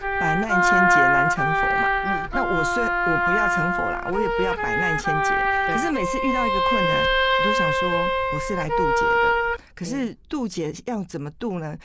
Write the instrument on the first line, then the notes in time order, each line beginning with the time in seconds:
oboe
0.00 G4
0.48 F4
1.36 G4
2.31 F4
4.13 A#4
4.56 G#4
5.04 G4
5.93 C5
8.68 A#4